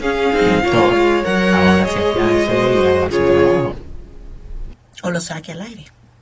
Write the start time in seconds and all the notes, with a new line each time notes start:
0.00 C#4 G#4 F5
0.32 C4 D#4
0.61 A#3 F4 C#5
0.92 G#3
1.23 F#3 A#4 F#5
1.84 G#3 G#4 D#5
2.15 F4
2.47 F#4 C5
3.09 C#3 F4 G#4 C#5